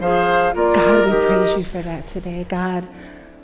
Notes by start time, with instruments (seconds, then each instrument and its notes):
0.00 bassoon F3, clarinet G#4, oboe C5, flute F5
0.53 bassoon A#3, clarinet F4, oboe A#4, flute D5
1.06 bassoon D#3, clarinet G4, flute D#5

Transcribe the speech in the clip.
God, we praise you for that today. God,